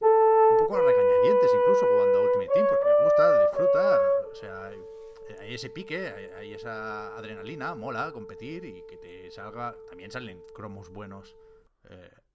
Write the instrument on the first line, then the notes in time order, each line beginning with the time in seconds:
horn
0.01 A4
0.72 B4
2.47 C#5
2.82 D5
3.53 C#5
4.23 A4